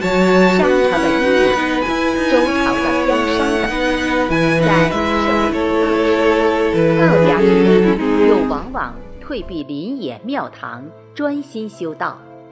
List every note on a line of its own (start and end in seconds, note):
0.00 0.62 F#3
0.00 0.92 F#4
0.00 0.62 C#5
0.00 0.61 A5
0.62 0.92 B3
0.62 2.45 B4
0.62 1.81 F#5
0.93 1.21 C#4
0.93 1.23 E4
1.21 1.52 D#4
1.21 1.54 F#4
1.53 1.84 B3
1.53 1.84 D#4
1.81 3.68 E4
1.81 3.03 G#5
1.88 2.16 E4
2.16 2.46 D#4
2.45 2.76 C#4
2.45 3.67 C#5
2.78 3.08 B3
3.08 3.69 A3
3.08 4.30 F#5
3.68 4.29 B3
3.68 4.29 D#4
3.68 5.53 B4
4.29 4.90 E3
4.29 4.59 E4
4.29 4.60 G#5
4.59 4.90 D#4
4.59 4.90 F#5
4.90 5.50 G#3
4.90 7.22 E4
4.90 5.52 E5
5.50 6.72 A3
5.50 7.07 A4
5.50 6.74 C#5
6.73 7.34 E3
6.73 7.35 B4
7.09 7.66 G#4
7.22 7.37 D4
7.36 7.95 F#3
7.36 7.67 C#4
7.36 7.98 A4
7.66 7.83 D#4
7.66 7.82 F#4
7.83 7.98 C#4
7.83 7.96 E4
7.95 8.56 G#3
7.95 8.60 C4
7.95 8.57 D#4
7.95 8.61 G#4